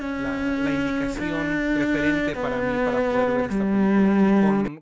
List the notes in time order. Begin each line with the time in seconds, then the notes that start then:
0.00 C#4
1.19 D4
2.34 B3
3.49 G3